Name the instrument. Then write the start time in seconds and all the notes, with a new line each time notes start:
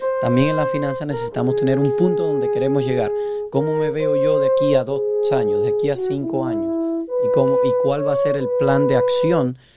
horn
0.00 C5
1.10 A#4
1.32 G#4
3.52 A#4
3.98 C5
4.87 G#4
5.95 F#4
6.20 E4
7.08 B4
7.95 C#5
8.39 B4